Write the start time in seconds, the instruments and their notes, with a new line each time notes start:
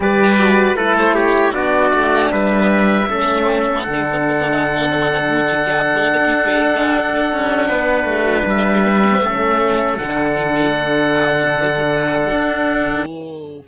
0.00 cello G3, horn G4, trumpet B4, oboe D5
0.38 horn F#4
0.74 cello A3, horn E4, trumpet A4, oboe B4
0.98 oboe C5
1.14 trumpet G4, oboe C#5
1.52 cello B3, horn D4, trumpet F#4, oboe D5
1.93 cello A3
2.31 cello G3, trumpet B4, oboe E5
3.07 cello A3, horn C#4, trumpet A4
3.83 cello D3, horn D4, oboe F#5
6.17 cello D4
7.32 cello C#4
7.68 cello B3, trumpet B4
8.04 cello A3
8.45 cello G3, oboe E5
9.20 cello A3, horn C#4, trumpet A4
9.98 cello D3, horn D4, oboe F#5
12.30 cello D4